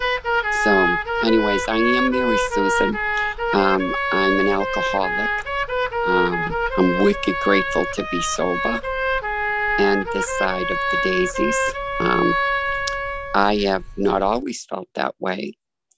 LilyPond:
\new Staff \with { instrumentName = "oboe" } { \time 4/4 \tempo 4 = 143 b'8 ais'8 gis'4. ais'8 b'4 | cis''4 b'4 ais'4 gis'4 | ais'8 c''8 cis''2 c''4 | gis'4 cis''8 b'8 ais'4 gis'8 ais'8 |
c''4 cis''2 dis''4 | cis''4 c''4 gis'2 | ais'8 c''8 cis''2 c''4 | cis''1 | }